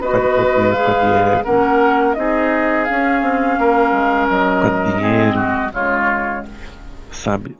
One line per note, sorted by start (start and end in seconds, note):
0.00 0.71 B3
0.00 0.74 F#4
0.00 1.43 B4
0.00 0.71 D#5
0.71 1.44 G#3
0.71 1.45 G#4
0.71 1.43 F5
1.43 2.17 A#3
1.43 2.15 C#4
1.43 2.15 A#4
1.43 2.14 F#5
2.14 2.88 C4
2.14 2.87 D#4
2.14 3.59 G#4
2.14 2.84 D#5
2.84 4.98 C#4
2.84 3.21 C#4
2.84 4.27 F5
3.21 3.57 C4
3.57 3.91 A#3
3.57 5.01 A#4
3.91 4.27 G#3
4.29 5.00 F#3
4.29 5.72 D#5
4.98 5.72 G#3
4.98 5.69 C4
4.98 5.35 G#4
5.35 5.71 F#4
5.73 6.44 C#3
5.73 6.46 G#3
5.73 6.44 F4
5.73 6.45 C#5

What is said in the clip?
por causa de poder, por causa de ego, por causa de dinheiro, sabe?